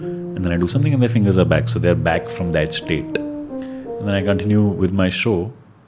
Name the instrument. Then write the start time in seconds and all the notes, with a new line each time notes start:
tuba
0.00 F3
0.70 A#2
2.10 A#3
2.81 D#4
3.11 D4
3.49 C4
3.86 A#3
4.15 G#3